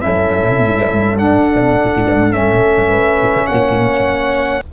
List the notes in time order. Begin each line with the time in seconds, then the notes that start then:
0.00 C#4 E4 A4 E5
1.16 D4 F#5
2.31 A3 C#4 E5
2.88 B4
3.46 A#3 C#5 F#5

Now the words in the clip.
kadang-kadang juga mengenaskan atau tidak mengenakan, kita taking charge.